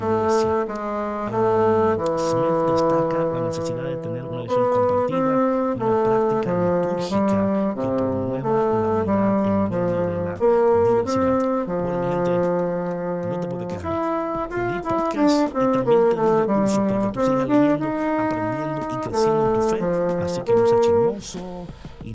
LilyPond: \new Staff \with { instrumentName = "bassoon" } { \time 4/4 \tempo 4 = 91 a4 gis4 a4 e4~ | e2~ e8. b4 c'16~ | c'8. a4 f4 g4 c16~ | c8. a4 g4 f4 ais16~ |
ais8. c'4 f2~ f16~ | f4 e'4 f'8 e'8 d'8 c'8 | ais8 a8 g4 c'8 d'8 dis'4~ | dis'4 a4 f4 ais4 | }